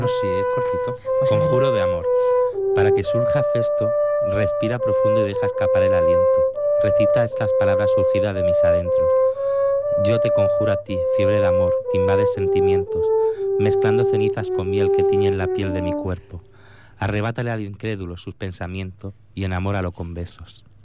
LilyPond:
\new Staff \with { instrumentName = "horn" } { \time 4/4 \tempo 4 = 119 b'2 c''2 | b'4 g'4 d''2~ | d''4. c''4 b'8 c''4~ | c''4 d''4. c''4.~ |
c''8 d''4 c''4 cis''4 d''8~ | d''4. c''2 b'8~ | b'8 g'4 a'4 g'4.~ | g'8 fis'8 g'4. fis'8 d'4 | }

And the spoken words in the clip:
Bueno, sí, es cortito. Pues Conjuro de amor. Para que surja festo, respira profundo y deja escapar el aliento. Recita estas palabras surgidas de mis adentros. Yo te conjuro a ti, fiebre de amor, que invade sentimientos, mezclando cenizas con miel que tiñen la piel de mi cuerpo. Arrebátale al incrédulo sus pensamientos y enamóralo con besos.